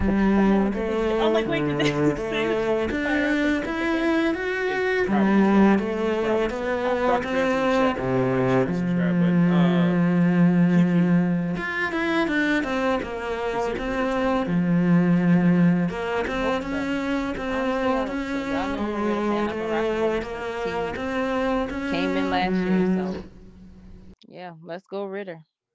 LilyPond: \new Staff \with { instrumentName = "cello" } { \time 4/4 \tempo 4 = 83 g4 a4 d4 a4 | d'4 e'4 fis'4 g4 | a4 b4 c'4 c4 | f1 |
f'8 e'8 d'8 c'8 ais4 c'4 | f2 ais8 c'8 cis'4 | c'4 cis'4 gis4 a4 | ais4 c'4 cis'4 fis4 | }